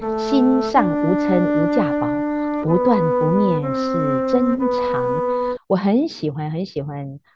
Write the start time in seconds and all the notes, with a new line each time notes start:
0.00 A3
0.73 D4
2.67 B3
3.61 C4
4.58 B3